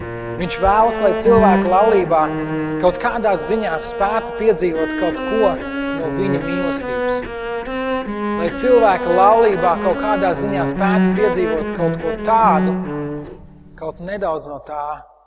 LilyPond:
\new Staff \with { instrumentName = "cello" } { \time 4/4 \tempo 4 = 145 ais,4 ais4 a4 g4 | ais4 dis2 ais4~ | ais2.~ ais8 dis'8~ | dis'8 c'4 cis'4 cis4 cis'8~ |
cis'8 b4 ais4 c'4 gis8~ | gis8 cis'4 b4 ais8 b8 gis8 | cis'4 cis4 fis4 b8 a8 | gis8 e8 a8 gis8 fis4 d4 | }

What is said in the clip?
Viņš vēlas, lai cilvēki laulībā kaut kādā ziņā spētu piedzīvot kaut ko no viņa mīlestības. Lai cilvēki laulībā kaut kādā ziņā spētu piedzīvot kaut ko tādu, kaut nedaudz no tā,